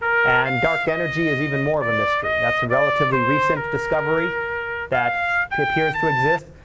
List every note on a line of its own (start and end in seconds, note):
0.01 0.45 A#4
0.45 0.87 F5
0.87 1.77 D#5
1.80 2.22 D5
2.22 2.67 D#5
2.69 3.12 D5
3.12 3.55 C5
3.55 4.90 A#4
4.92 5.48 F5
5.50 5.93 G5
5.93 6.38 A5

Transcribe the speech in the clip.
And dark energy is even more of a mystery. That's a relatively recent discovery that appears to exist.